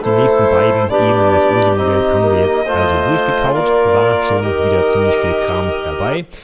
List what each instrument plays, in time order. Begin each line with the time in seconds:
0.00 bassoon A3, trombone E4, clarinet A4, violin C5
0.88 bassoon B3, trombone D4, clarinet G4, violin D5
1.77 bassoon C4, trombone D#4, violin D#5
2.21 bassoon A#3
2.64 bassoon A3, trombone F4, clarinet C5
3.53 bassoon A#3, clarinet A#4, violin D5
4.40 bassoon D#3, trombone G4, violin D#5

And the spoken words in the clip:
Die nächsten beiden Ebenen des OSI-Modells haben wir jetzt also durchgekaut. War schon wieder ziemlich viel Kram dabei.